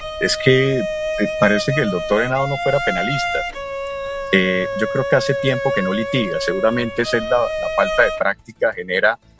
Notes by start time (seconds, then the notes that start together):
0.00 D#5
2.34 F5
3.53 C#5
7.03 D#5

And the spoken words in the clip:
es que parece que el doctor Henao no fuera penalista. Eh, yo creo que hace tiempo que no litiga, seguramente es la, la falta de práctica genera